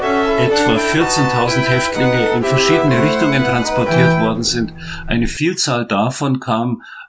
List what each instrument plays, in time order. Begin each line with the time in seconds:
0.00 double bass C#4, trombone F#4, violin A4 E5
0.27 trombone E4
0.49 trombone D4, double bass D4, violin F#5
0.72 trombone E4, violin G5
0.97 double bass D#4, trombone F#4, violin B4 A5
1.46 double bass E4, trombone E4, violin G5
1.92 double bass B3, trombone D#4, violin F#5
2.19 violin A4
2.41 double bass C4, trombone E4, violin G4 E5
2.66 double bass B3
2.86 double bass A3, violin C5 F#5
3.36 double bass B3, violin B4
3.62 trombone D#4
3.85 double bass E3, trombone E4, violin G5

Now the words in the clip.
etwa 14.000 Häftlinge in verschiedene Richtungen transportiert worden sind. Eine Vielzahl davon kam